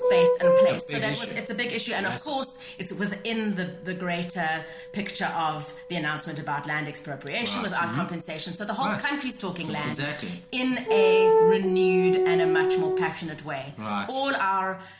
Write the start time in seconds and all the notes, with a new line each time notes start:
0.00 B4
0.41 C5
0.75 B4
10.86 A4
11.61 F#4